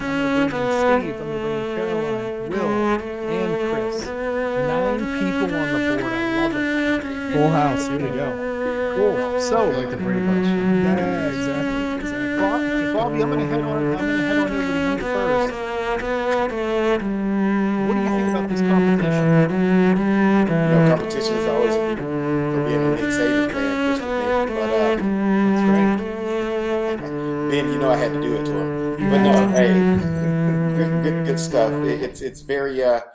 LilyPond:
\new Staff \with { instrumentName = "cello" } { \time 4/4 \tempo 4 = 60 cis'8 b8 a4. gis8 a4 | b4 cis'8 d'8 e'8 d'8 cis'4 | b2 fis4 cis'4 | d'4 d4 d'8 cis'8 b8 ais8 |
b8 a8 g4. fis8 e8 fis8 | g8 e8 a4 d4 d'8 cis'8 | b8 a8 g4 a4 d4~ | d4 g8 fis8 e4. d8 | }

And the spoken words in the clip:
I'm going to bring in Steve. I'm going to bring in Caroline, Will, and Chris. Nine people on the board. I love it. Wow. Full house. Here we go. Cool. So, like the Brady Bunch. Yeah, exactly. Exactly. Bobby, I'm going to head on. I'm going to head on over to you first. What do you think about this competition? You know, competition is always a you know, being a Nick Saban fan, Mister Nick. But um, that's right. ben, you know I had to do it to him. You but no, to. hey, good, good, good stuff. It, it's it's very uh,